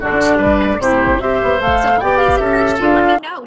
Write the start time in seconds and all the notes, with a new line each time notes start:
0.00 D3 D4 F#4 D5
0.38 G3 B4
0.79 C3 E4 G4 C5
1.20 C4 G4 C5 E5
1.42 B3
1.59 A3 A4 F5
2.00 B3 G4 D5 G5
2.17 F5
2.37 C#4 A4 E5
2.77 D4 F4 F5